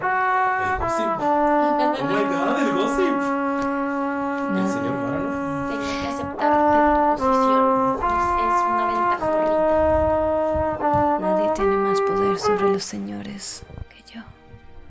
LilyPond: \new Staff \with { instrumentName = "trombone" } { \time 4/4 \tempo 4 = 150 fis'2 e'4 d'4~ | d'4 cis'2.~ | cis'1~ | cis'1 |
d'2 c'2 | f'2. dis'4~ | dis'2. d'4 | dis'4 g'2 gis'8 g'8 | }